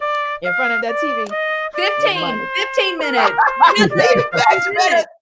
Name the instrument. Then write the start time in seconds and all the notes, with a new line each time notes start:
trumpet
0.00 D5
0.44 F5
0.87 D5
1.29 D#5
1.73 D5
2.14 C5
3.02 A#4
3.45 C5
3.90 D5
4.31 F5
4.74 D#5